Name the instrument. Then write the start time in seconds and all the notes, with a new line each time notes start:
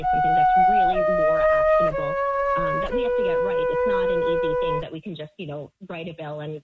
flute
0.00 F#5
0.93 D#5
1.91 C#5
2.89 B4